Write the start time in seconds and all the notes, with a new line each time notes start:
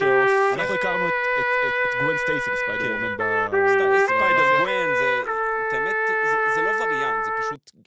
0.00 G4
0.57 B4
3.19 A4
3.52 G4
4.07 C5
4.66 B4
5.26 A4